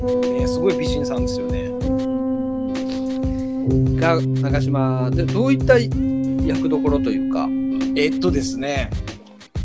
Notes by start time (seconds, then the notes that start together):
0.00 B3
1.82 C4
3.66 C3
5.92 C4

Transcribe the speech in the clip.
い、ね、すごい美人さんですよね。うんうんうん。が長島でどういった役どころというか？えっとですね、